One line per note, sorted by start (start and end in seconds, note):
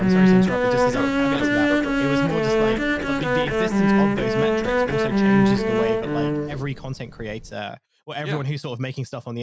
0.00 0.47 F#3
0.48 0.93 B3
0.93 1.39 C#4
1.39 1.84 D4
1.84 2.30 C#4
2.30 2.76 A3
2.77 3.01 D4
3.03 3.22 C#4
3.22 3.45 B3
3.49 3.70 A3
3.70 4.17 G3
4.20 4.64 A3
4.64 4.88 B3
4.90 5.10 A3
5.10 5.57 G3
5.57 6.03 A3
6.04 6.51 D3